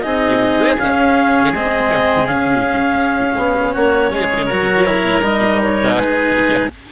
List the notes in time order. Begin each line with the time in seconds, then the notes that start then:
0.00 C4 D#4 G#4 D#5
0.77 C#4 F5
1.52 G#3 C4 D#5
2.25 C#4 F5
3.36 B3
3.72 A#3 F#4 C#5
4.12 G#3 G#4
4.45 F#4 A#4
4.51 F#3
4.85 E4
5.21 G3 D#4 D#5
5.62 C#5
5.93 G#3 G#4 B4